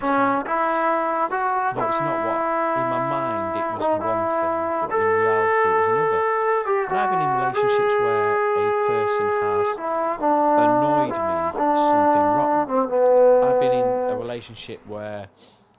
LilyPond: \new Staff \with { instrumentName = "trombone" } { \time 4/4 \tempo 4 = 135 cis'4 e'2 fis'4 | e'1~ | e'8 dis'8 e'2 a'4~ | a'2. g'8 fis'8~ |
fis'4 gis'2.~ | gis'2 e'4 d'4~ | d'4 e'4 d'2~ | d'8 c'8 b2. | }